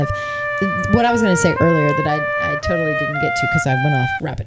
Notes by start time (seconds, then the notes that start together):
0.00 D5
1.06 A#4
1.56 C5
2.08 D5
2.62 D#5
3.13 F5
3.68 G5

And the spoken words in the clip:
of. What I was going to say earlier that I I totally didn't get to because I went off rabbit